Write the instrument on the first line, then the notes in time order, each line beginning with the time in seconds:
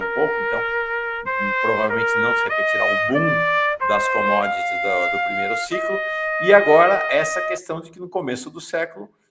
trumpet
0.00 A#4
1.25 C5
1.89 A#4
2.48 D#5
3.13 D5
3.80 C5
4.42 F5
5.71 D#5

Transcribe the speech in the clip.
um pouco, então hum, provavelmente não se repetirá o boom das commodities do, do primeiro ciclo. E agora essa questão de que no começo do século